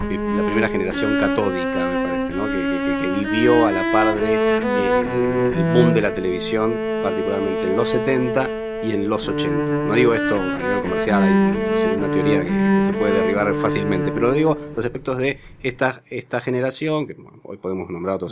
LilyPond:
\new Staff \with { instrumentName = "cello" } { \time 4/4 \tempo 4 = 130 gis2 cis'4 c'4~ | c'4 cis'2 dis'4 | e'4 a4 b4 b,4 | e4 a2.~ |
a1 | d2 d'8 cis'8 b8 a8 | g4 a4 d4 g4 | a4 d2. | }